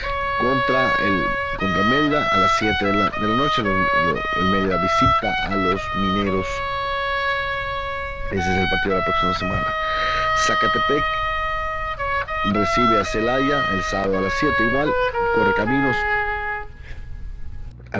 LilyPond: \new Staff \with { instrumentName = "oboe" } { \time 4/4 \tempo 4 = 115 cis''2. dis''4 | e''4 fis''8 e''8 dis''4 cis''4 | dis''4 e''4 fis''8 e''8 dis''4 | cis''1 |
fis''4 e''4 dis''2~ | dis''2. cis''8 dis''8 | e''4 dis''2 cis''4~ | cis''8 b'8 ais'4 gis'2 | }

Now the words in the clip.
contra el contra Mérida a las 7 de la, noche. el Mérida visita a los Mineros. Ese es el partido de la próxima semana. Zacatepec recibe a Celaya el sábado a las 7 igual. Corre Caminos a